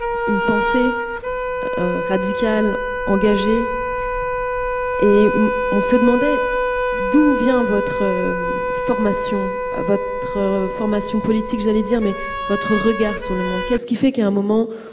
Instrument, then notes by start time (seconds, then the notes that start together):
oboe
0.00 A#4
1.22 B4
12.00 C#5
13.20 B4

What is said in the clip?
une pensée euh, radicale, engagée. Et on se demandait d'où vient votre euh, formation, euh, votre euh, formation politique, j'allais dire, mais votre regard sur le monde? Qu'est-ce qui fait qu'à un moment,